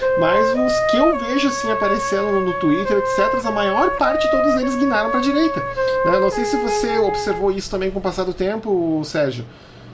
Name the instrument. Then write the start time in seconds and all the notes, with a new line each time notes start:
flute
0.00 C5
0.55 D#5
1.12 C#5
2.84 C5
3.43 C#5
4.02 D#5
4.61 C#5
5.76 C5
6.31 G#4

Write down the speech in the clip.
mas os que eu vejo assim aparecendo no Twitter, etc., a maior parte todos eles guinaram para a direita. Né? Não sei se você observou isso também com o passar do tempo, Sérgio.